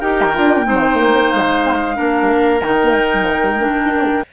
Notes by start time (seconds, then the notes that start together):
0.00 D#4 G4 A#4 G5
0.34 D4 F4
0.63 C4 D#4 C5
0.99 A#3
1.31 G#3 F5
1.94 A#3 D4 A#4
2.62 D#3 D#4 G5
3.58 D4